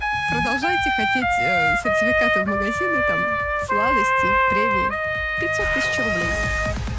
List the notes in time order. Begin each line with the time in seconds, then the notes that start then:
0.00 G#5
0.61 G5
1.21 F5
1.83 D#5
2.46 D5
3.68 C5
4.90 D#5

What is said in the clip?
продолжаете хотеть э, сертификаты в магазины, там, сладости, премии. 500 тысяч рублей.